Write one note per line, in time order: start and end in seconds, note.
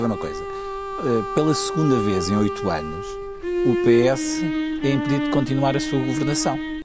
0.00 3.41 G4
3.42 4.11 F4
4.11 4.79 D#4
4.80 5.46 D4
5.46 6.82 D#4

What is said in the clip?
ver uma coisa. Eh, pela segunda vez em oito anos, o PS é impedido de continuar a sua governação.